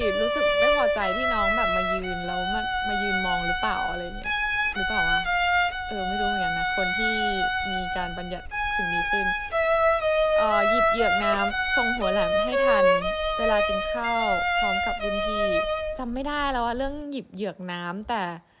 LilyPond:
\new Staff \with { instrumentName = "violin" } { \time 4/4 \tempo 4 = 120 d''2 e''2 | fis''1~ | fis''8 gis''4 fis''4 f''4 fis''8~ | fis''1~ |
fis''4 gis''2 e''4 | dis''4 e''4 f''8 e''16 f''16 fis''4 | dis''4 cis''4 dis''2 | f''2 dis''2 | }